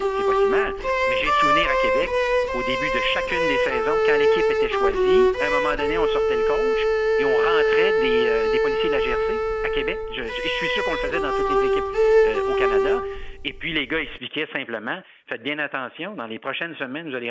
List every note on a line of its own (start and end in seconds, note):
0.00 0.79 G4
0.83 1.24 C5
1.25 1.64 D5
1.64 2.05 C5
2.06 2.47 B4
2.47 3.29 C5
3.29 3.69 B4
3.69 4.71 A4
4.71 4.92 G4
4.94 5.34 F#4
5.34 5.75 B4
5.78 10.28 A4
10.28 11.10 B4
11.12 11.93 G4
11.93 12.34 A4
12.34 13.16 G4